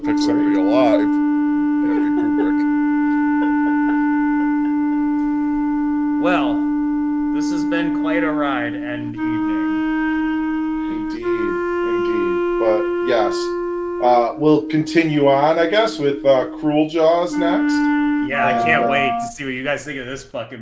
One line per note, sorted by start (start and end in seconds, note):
0.00 9.14 D4
9.14 11.18 D#4
11.20 14.24 F4
14.24 17.29 D#4
17.29 18.30 D4
18.30 19.31 A#3